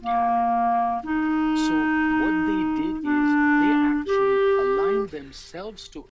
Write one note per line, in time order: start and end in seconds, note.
0.00 1.02 A#3
1.03 3.02 D#4
3.02 4.04 D4
4.05 5.07 G4